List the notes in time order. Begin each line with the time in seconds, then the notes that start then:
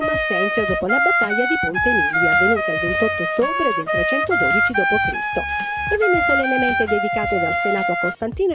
0.00 D#5
0.88 F5
1.29 F#5
1.73 G#5
2.12 F5
2.55 D#5
3.41 C#5
3.86 D#5
4.30 F5
4.73 G5
5.13 G#5
6.00 F5
6.43 G5
6.87 F5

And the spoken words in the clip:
Massenzio dopo la battaglia di Ponte Milvio avvenuta il 28 ottobre del 312 d.C. e venne solennemente dedicato dal Senato a Costantino